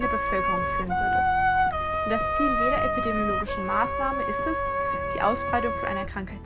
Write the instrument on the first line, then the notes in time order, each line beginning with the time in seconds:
flute
0.00 C#5
0.88 F#5
1.71 D#5
3.46 C#5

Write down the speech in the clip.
der Bevölkerung führen würde. Und das Ziel jeder epidemiologischen Maßnahme ist es, die Ausbreitung von einer Krankheit